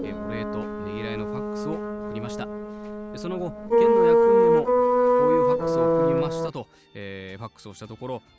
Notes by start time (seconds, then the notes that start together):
0.00 G#3
3.69 A#3
4.64 B3
5.58 E3